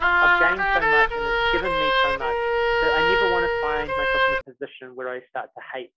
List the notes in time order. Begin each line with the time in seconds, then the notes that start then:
0.00 F4
0.57 G4
0.80 A4
1.10 A#4
1.63 C5
2.20 A#4
3.87 C5